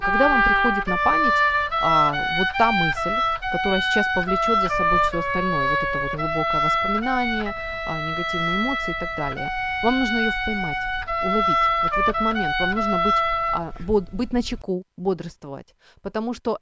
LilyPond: \new Staff \with { instrumentName = "oboe" } { \time 4/4 \tempo 4 = 141 g'2 d''2 | e''4 fis''4 g''4 e''4 | fis''2 e''4 d''4 | cis''2~ cis''8 e''4.~ |
e''8 fis''4 e''2~ e''8~ | e''2 fis''2~ | fis''2 e''2 | d''8 e''8 fis''4 e''2 | }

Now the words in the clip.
когда вам приходит на память а, вот та мысль, которая сейчас повлечет за собой все остальное, вот это вот глубокое воспоминание, негативные эмоции и так далее. Вам нужно ее поймать уловить. Вот в этот момент вам нужно быть, а, bod, быть на чеку, бодрствовать, потому что